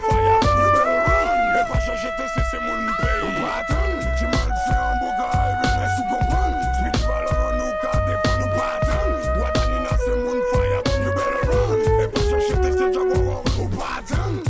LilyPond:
\new Staff \with { instrumentName = "flute" } { \time 4/4 \tempo 4 = 144 a'4 d''4 e''4 f''4 | e''1~ | e''2~ e''8. fis''4~ fis''16~ | fis''1~ |
fis''8. dis''2.~ dis''16~ | dis''1 | b'2 cis''4. b'8 | a'4 gis'4 fis'2 | }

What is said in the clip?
fire bon you better run. Et pas chercher tester c'est mon pay Ou pas attendre Timal c'est lè sou kompran Spidi valor an nou ka defan nou patan Wadani nan se moun faya bon you better run E pa chache teste jagwar ou patan